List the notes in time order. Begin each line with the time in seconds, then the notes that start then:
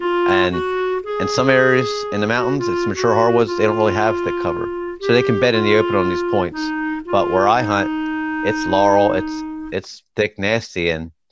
0.00 F4
0.50 F#4
1.03 G#4
2.33 F#4
2.57 F4
2.93 F#4
3.44 F4
4.99 G4
5.49 F4
6.50 D#4
7.05 F4
7.54 D#4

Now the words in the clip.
and in some areas in the mountains, it's mature hardwoods. They don't really have thick cover, so they can bet in the open on these points. But where I hunt, it's laurel, it's it's thick, nasty, and